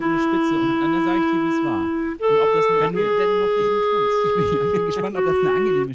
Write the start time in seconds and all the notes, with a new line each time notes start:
0.00 E4
2.19 A4
2.93 G#4
5.13 F#4